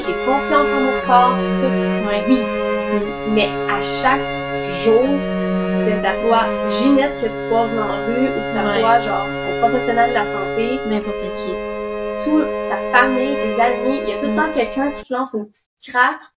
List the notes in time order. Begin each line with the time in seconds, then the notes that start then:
0.00 G#3 G#4 C#5 F5
1.04 F#3 A#4 D#5
2.00 G#3 G#4 C5
3.01 C#3 C#5 F5
5.01 F#3 A#4 D#5
6.03 G#3 G#4 C5
7.00 C#3 C#5 F5
11.03 G#3 C5 D#5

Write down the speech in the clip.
j'ai confiance en mon corps, tout oui. Mm. Mais à chaque jour, que ça soit mm. Ginette que tu croises dans la rue ou que ça soit genre ton professionnel de la santé, n'importe qui, tout ta famille, tes amis, il y a tout le mm. temps quelqu'un qui te lance une petite craque.